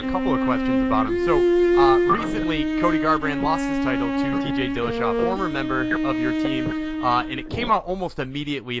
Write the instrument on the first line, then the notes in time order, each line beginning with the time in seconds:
viola
0.00 C4
1.07 F4
2.18 D#4
3.20 C#4
4.82 A#3
5.36 D#4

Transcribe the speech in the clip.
a couple of questions about him. So, uh, recently, Cody Garbrandt lost his title to TJ Dillashaw, former member of your team, uh, and it came out almost immediately